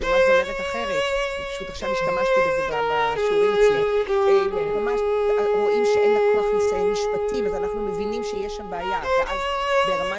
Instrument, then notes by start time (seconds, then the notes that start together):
violin
0.02 C5
0.43 C#5
1.81 C5
2.70 A#4
3.16 G#4
4.07 G4
4.51 G#4
8.79 A#4
9.03 C5
9.26 C#5